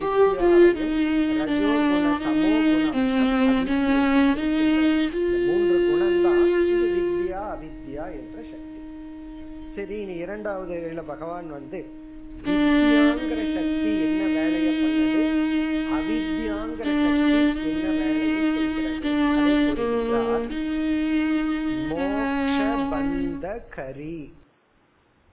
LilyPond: \new Staff \with { instrumentName = "viola" } { \time 4/4 \tempo 4 = 82 g'8 f'8 dis'4 d'4 dis'4 | c'4 cis'4 dis'4 f'4~ | f'2 dis'2~ | dis'1~ |
dis'4 d'4 dis'2~ | dis'2. d'4 | dis'2 d'4 ais4 | dis'2 cis'2 | }